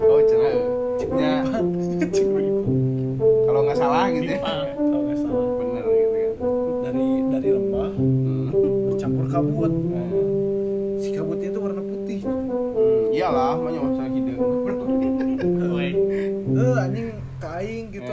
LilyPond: \new Staff \with { instrumentName = "tuba" } { \time 4/4 \tempo 4 = 113 a4 b4 c'4 f4 | g4 c4 a4 b4 | cis'4 d'4 b4 a4 | b4 c'4 g4 c4 |
g4 c8 d8 e8 f8 g4~ | g2. c'8 b8 | a4 b4 c'4 b4 | c'4 f4 g4 c4 | }